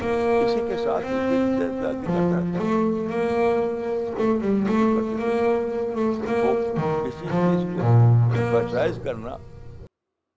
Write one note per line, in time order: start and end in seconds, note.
0.00 1.02 A#3
1.02 2.06 C4
2.06 2.58 F3
2.58 3.09 A3
3.09 4.13 A#3
4.18 4.40 A3
4.40 4.66 G3
4.68 5.18 A3
5.18 5.95 A#3
5.95 6.21 A3
6.26 6.77 A#3
6.77 7.29 D#3
7.29 7.80 F3
7.80 8.33 A#2
8.35 8.87 A#3